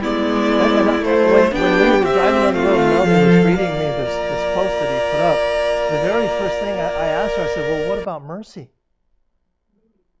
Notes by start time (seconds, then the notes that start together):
0.00 G#3 B3 E4 D5
1.00 A3 C5
1.51 B3 D4 G4 G5
2.03 C4 E5
2.53 A3 F4 F5
3.02 F3 F4 A4
3.55 A#3 D5
4.04 A#5
7.04 A#4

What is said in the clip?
And, I, when when we were driving down the road, Melanie was reading me this this post that he put up. The very first thing I, I asked her, I said, "Well, what about mercy?"